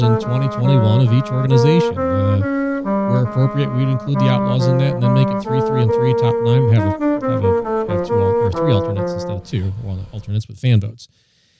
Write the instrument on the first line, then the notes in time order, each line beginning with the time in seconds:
bassoon
0.00 A3
0.20 G#3
0.62 F#3
1.04 G#3
1.49 A#3
1.95 C4
2.38 C#4
2.84 G3
3.22 G#3
4.13 G3
4.57 F3
5.00 G3
5.43 A3
5.86 A#3
6.76 D#4
6.99 D4
7.20 C4
7.41 A#3
7.63 A3
7.87 F3
8.07 A#3
8.52 E3
8.95 F3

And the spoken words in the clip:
in 2021 of each organization. Uh, where appropriate, we'd include the outlaws in that and then make it three, three, and three, top nine, and have a have a have two al- or three alternates instead of two. Well, not alternates, but fan votes.